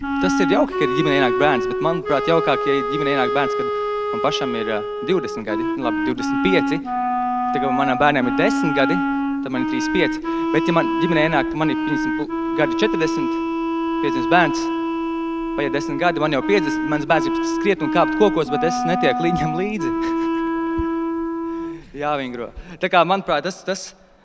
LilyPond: \new Staff \with { instrumentName = "clarinet" } { \time 4/4 \tempo 4 = 88 cis'4 fis'2 gis'4~ | gis'1 | e'8 dis'8 cis'4 b2 | cis'2 dis'4 e'4~ |
e'4 dis'4 e'2~ | e'1 | dis'4 e'4 dis'4 b4~ | b4 e'2. | }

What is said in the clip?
tas ir jauki, ka ģimenē ienāk bērns, bet manuprāt, jaukāk, ja ģimenē ienāk bērns, kad man pašam ir uh, 20 gadi, nu, labi, 25. Tagad manam bērnam ir 10 gadi, tad man ir 35. Bet, ja man ģimenē ienāk, man ir 50 gadi 40, 50 bērns, Paiet desmit gadi, man jau 50, mans bērns grib skriet un kāpt kokos, bet es netieku viņam līdzi. Jāvingro. Tā kā, manuprāt, tas, tas